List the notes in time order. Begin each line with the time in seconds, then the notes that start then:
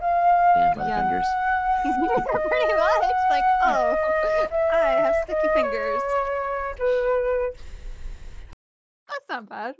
0.00 F5
0.77 F#5
2.27 D#5
3.00 F#5
3.72 D#5
4.50 E5
5.28 D#5
5.62 C#5
6.78 B4